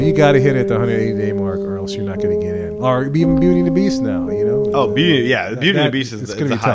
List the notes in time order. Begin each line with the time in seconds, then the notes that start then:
0.00 G3
2.14 G#3
3.19 C4
4.24 G#3